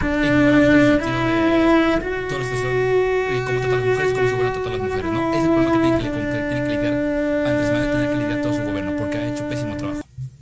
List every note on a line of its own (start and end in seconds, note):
0.01 1.00 D4
1.00 2.00 E4
2.00 5.00 F#4
5.01 6.01 E4
6.01 10.01 D4